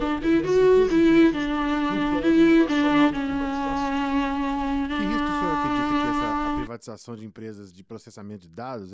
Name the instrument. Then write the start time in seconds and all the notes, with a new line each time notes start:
viola
0.00 D4
0.22 E4
0.44 F#4
0.90 E4
1.33 D4
2.22 E4
2.68 D4
3.13 C#4
4.89 D4